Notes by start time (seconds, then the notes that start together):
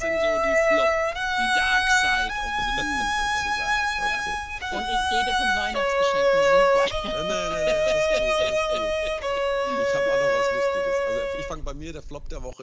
0.00 E5
1.14 F#5
2.29 G#5
4.60 F#5
5.74 C#5
6.90 D#5
9.22 C#5